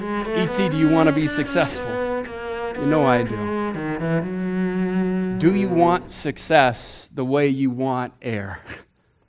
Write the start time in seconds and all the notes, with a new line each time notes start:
0.00 G#3
0.25 A3
0.46 B3
0.71 C#4
1.23 D4
1.45 C#4
1.74 B3
2.25 A#3
2.75 B3
3.27 G#3
3.75 D#3
4.00 E3
4.22 F#3
5.50 B2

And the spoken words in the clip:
E.T., do you want to be successful? You know I do. Do you want success the way you want air?